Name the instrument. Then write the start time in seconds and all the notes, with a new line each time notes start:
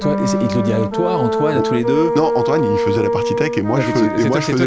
bassoon
0.00 G3
0.90 A3
1.81 A#3
3.61 D#4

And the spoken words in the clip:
toi, il te le dit à toi, Antoine, à tous les deux Non, Antoine, il faisait la partie tech et moi, je, et moi, je faisais